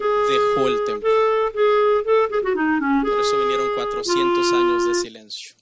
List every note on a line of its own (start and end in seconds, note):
0.00 1.01 G#4
1.01 1.52 A4
1.53 2.04 G#4
2.04 2.29 A4
2.30 2.42 G#4
2.42 2.55 F#4
2.55 2.80 D#4
2.80 3.03 C#4
3.03 4.05 G#4
4.05 5.06 F4